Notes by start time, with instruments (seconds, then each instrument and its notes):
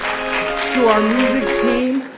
0.00 cello C4, viola G#4, violin D#5 G#5
0.46 cello C#4, violin F5
0.73 violin C#5
0.93 cello G#3, violin D#5
1.14 violin C5
1.38 cello C#4, viola F4, violin G#4 C#5
1.60 cello C4